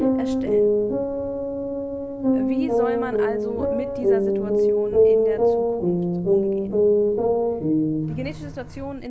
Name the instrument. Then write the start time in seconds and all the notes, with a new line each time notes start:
tuba
0.00 C4
0.46 G#3
0.90 C#4
2.23 C4
2.68 A#3
3.11 G#3
3.58 C#4
4.03 G3
4.47 G#3
4.92 A3
5.37 A#3
5.81 F3
6.25 G3
6.71 G#3
7.17 A#3
7.61 D#3